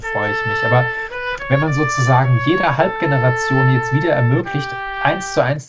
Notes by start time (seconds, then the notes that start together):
0.02 A4
1.10 B4
1.38 C#5
1.66 D5
2.22 C#5
2.78 A4
4.43 G4